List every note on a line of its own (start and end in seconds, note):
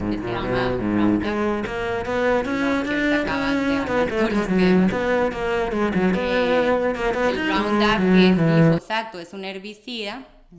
0.00 0.20 G#2
0.21 0.41 A#2
0.42 0.79 B2
0.79 1.20 G#2
1.23 1.64 G#3
1.66 2.05 A#3
2.05 2.45 B3
2.45 2.85 C#4
2.85 3.26 D4
3.28 3.87 C#4
3.87 4.07 B3
4.09 4.30 A3
4.31 4.48 G#3
4.48 4.88 F#3
4.91 5.32 B3
5.32 5.72 A#3
5.72 5.92 G#3
5.94 6.14 F#3
6.14 6.95 B3
6.95 7.14 A#3
7.14 7.34 B3
7.35 7.55 D#4
7.55 7.96 G#3
7.96 8.37 F#3
8.37 8.77 E3